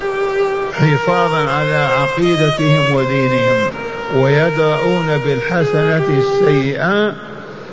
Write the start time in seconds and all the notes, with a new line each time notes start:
0.00 G4
0.73 A#4
1.47 C5
2.22 D#5
2.57 C#5
2.97 C5
3.71 A#4
5.58 G#4
5.97 G4